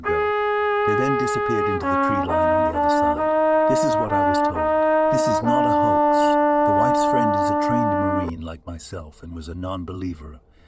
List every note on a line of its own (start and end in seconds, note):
0.05 1.81 G#4
1.81 2.27 C#4
2.29 2.73 D#4
2.73 3.17 D4
3.17 4.07 D#4
4.08 4.54 D4
4.55 5.43 D#4
5.43 8.27 D4